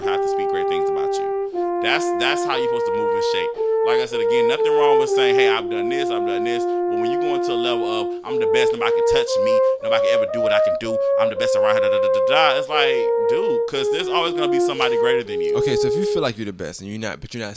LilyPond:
\new Staff \with { instrumentName = "horn" } { \time 4/4 \tempo 4 = 118 g'2. f'4~ | f'4 ais'2 a'4 | ais'4 a'4 g'4 f'4~ | f'1~ |
f'16 a'4 ais'4 c''4 cis''8.~ | cis''16 dis''4 cis''4 c''4.~ c''16~ | c''4 ais'2 gis'8 fis'8 | f'4 ais'4 gis'2 | }